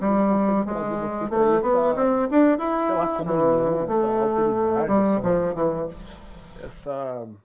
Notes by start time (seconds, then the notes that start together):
0.00 G3
0.65 G#3
1.29 A3
1.61 B3
1.95 C4
2.30 D4
2.58 E4
3.25 E3
3.87 A3
4.87 G3
5.23 F3
5.54 E3